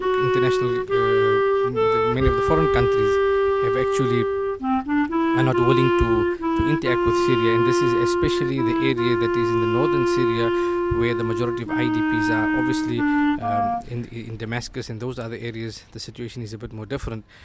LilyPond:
\new Staff \with { instrumentName = "clarinet" } { \time 4/4 \tempo 4 = 139 fis'2 g'2 | a'4 g'2.~ | g'2~ g'8. c'8 d'8 e'16~ | e'8. f'2 e'4 f'16~ |
f'2.~ f'8. e'16~ | e'8. f'2.~ f'16~ | f'2. dis'4~ | dis'2 d'4 ais4 | }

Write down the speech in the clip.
international, uh, many of the foreign countries have actually are not willing to, to interact with Syria, and this is especially the area that is in the northern Syria, where the majority of IDPs are. Obviously, um, in in Damascus and those other areas, the situation is a bit more different.